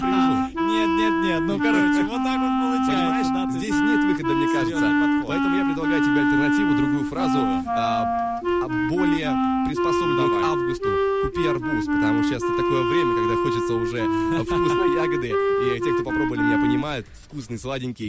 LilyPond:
\new Staff \with { instrumentName = "clarinet" } { \time 4/4 \tempo 4 = 114 c'4 e'2 d'4 | c'2. d'4 | e'4 d'4 cis'4 d'4~ | d'4. c'4 ais4. |
f'8 dis'8 d'8 c'4 f'4.~ | f'8 g'4 f'8 dis'8 d'4 f'8~ | f'2~ f'8 e'4 f'8~ | f'4 g'4 f'8 dis'8 d'4 | }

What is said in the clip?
привезу. Нет, нет, нет. Ну, короче, вот так вот получается. Понимаешь, да, здесь нет выхода, мне кажется. подход. Поэтому я предлагаю тебе альтернативу, другую фразу, а, более приспособленную Давай. к августу. Купи арбуз, потому что сейчас такое время, когда хочется уже а, вкусной ягоды. И те, кто попробовали, меня понимают. Вкусный, сладенький.